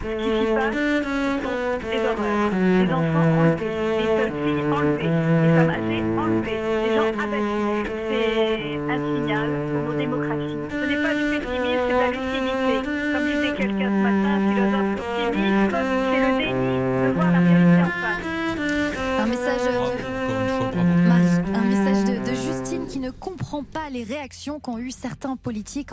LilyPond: \new Staff \with { instrumentName = "cello" } { \time 4/4 \tempo 4 = 84 a4 d'8 cis'8 b8 a8 gis8 fis8 | e4 a4 d4 e4 | a,4 a4 gis4 a4 | d2. d'4 |
b4 c'4 d'4 g4~ | g4 ais8 g8 c'4 c4 | f4 f'8 e'8 d'8 c'8 b4 | c'4 f4 g4 c4 | }